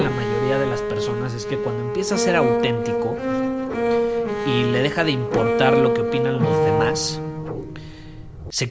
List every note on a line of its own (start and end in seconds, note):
0.00 2.13 G#3
2.13 3.18 A#3
3.18 3.71 C4
3.73 4.26 A#3
4.26 5.33 G#3
5.37 6.41 A#3
6.41 7.48 D#3